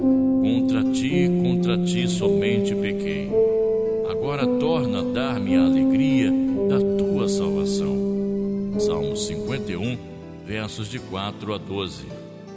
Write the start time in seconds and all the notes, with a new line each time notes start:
0.00 C4
1.10 F3
2.19 G3
3.30 A3
4.39 B3
5.47 C4
6.55 G3
8.73 G#3